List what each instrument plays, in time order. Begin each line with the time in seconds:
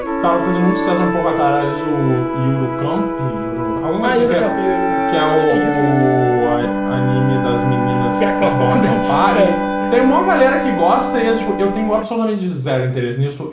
0.00 bassoon C#4, clarinet E4, oboe A4, flute C#5
0.58 bassoon D4
1.12 bassoon E4, flute B4
2.21 oboe G#4
4.38 bassoon C#4, oboe A4, flute G5
5.49 clarinet D4, bassoon D4, flute F#5
6.58 bassoon G3, oboe B4, flute G5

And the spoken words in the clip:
Tava fazendo muito sucesso um pouco atrás o Yuru Camp, Yuru no alguma Ah, Yuri que é- Camp, Camp. Que é Acho que é o, o a- anime das meninas Que que, acampam. vão acampar. É. Tem uma galera que gosta e eu, tipo, eu tenho absolutamente zero interesse nisso.